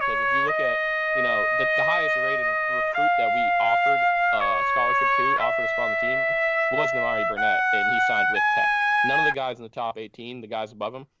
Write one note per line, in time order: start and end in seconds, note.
0.00 0.47 C#5
0.47 2.93 D#5
2.94 4.39 F5
4.39 5.38 C#5
5.39 7.36 E5
7.36 8.34 F#5
8.35 9.33 G#5